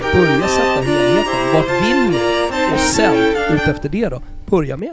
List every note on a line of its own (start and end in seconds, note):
0.00 0.39 D#4
0.00 0.84 G4
0.00 0.39 A#4
0.00 0.41 G5
0.39 0.81 C4
0.39 0.81 D#5
0.39 0.81 A5
0.81 1.25 D4
0.81 1.25 F4
0.81 1.25 D5
0.81 1.65 A#5
1.25 1.67 E4
1.25 1.67 G4
1.25 2.09 C5
1.67 2.08 F4
1.67 2.51 F4
1.67 2.10 A5
2.08 2.49 A#3
2.08 2.51 D5
2.08 2.51 A#5
2.49 2.91 C4
2.49 2.94 D#4
2.49 2.72 C5
2.49 2.72 A5
2.74 2.94 A#4
2.74 2.93 G5
2.91 3.33 C#4
2.91 3.35 E4
2.91 3.79 A4
2.91 3.14 A5
3.14 3.34 G5
3.34 3.77 D4
3.34 3.55 F5
3.56 3.77 G5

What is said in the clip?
börja sätta helheten. Vart vill ni? Och sen, utefter det då, börja med